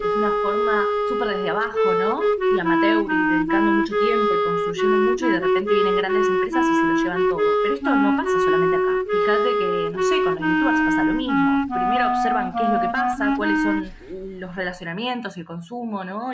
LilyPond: \new Staff \with { instrumentName = "clarinet" } { \time 4/4 \tempo 4 = 139 gis'1 | a'4 gis'8 fis'8 e'4 dis'4 | e'4 gis'2 fis'4 | e'8 fis'8 gis'4 fis'4 e'4~ |
e'8 fis'8 gis'4 cis'4 fis'4~ | fis'4 gis'2 fis'4 | dis'2 cis'4 b4~ | b4 ais4 b8 cis'8 dis'4 | }